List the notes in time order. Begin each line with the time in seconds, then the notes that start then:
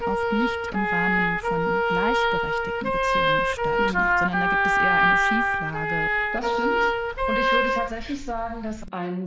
0.00 A#4
0.73 G#4
1.43 A#4
2.84 C5
3.56 A#4
3.93 F4
4.32 G4
5.72 G#4
6.41 A#4
7.17 C5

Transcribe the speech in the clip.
oft nicht im Rahmen von gleichberechtigten Beziehungen statt, mhm. sondern da gibt es eher eine Schieflage. Das stimmt. Und ich würde tatsächlich sagen, dass ein